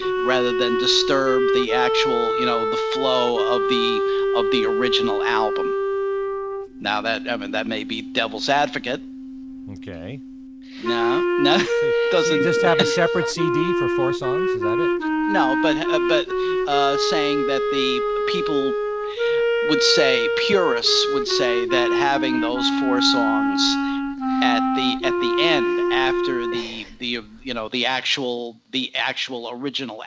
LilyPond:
\new Staff \with { instrumentName = "clarinet" } { \time 4/4 \tempo 4 = 72 fis'4. g'8 a'2 | g'1 | c'1~ | c'4 f'4 ais'2 |
f'4 fis'8 f'8 dis'4 f'8 fis'8 | gis'2. ais'4~ | ais'4 gis'8 fis'8 f'8 dis'8 cis'4~ | cis'4 c'4 f'2 | }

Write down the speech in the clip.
rather than disturb the actual you know the flow of the of the original album. Now that I mean that may be devil's advocate. Okay. No, no, doesn't. You just have a separate CD for four songs. Is that it? No, but uh, but uh, saying that the people would say purists would say that having those four songs at the at the end after the the you know the actual the actual original